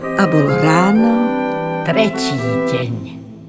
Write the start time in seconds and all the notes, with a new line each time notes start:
0.00 C4 G4 C5 D#5
0.44 G#3 G#4 F5
0.91 G3 D4 B4 G5
1.89 C4 E4 G4 E5
2.12 F#4 A4
2.36 B3 G4 B4